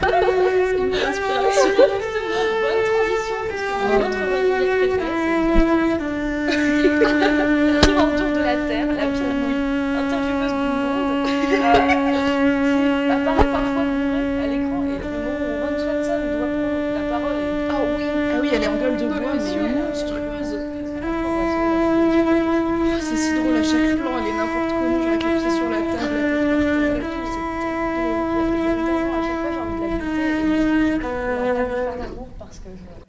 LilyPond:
\new Staff \with { instrumentName = "cello" } { \time 4/4 \tempo 4 = 60 fis'4 g'4 a'4. g'8 | fis'4 e'4 d'2~ | d'4 cis'2.~ | cis'2. d'4~ |
d'1~ | d'4 e'2 dis'4 | e'2 d'4 e'4~ | e'2 dis'4 b4 | }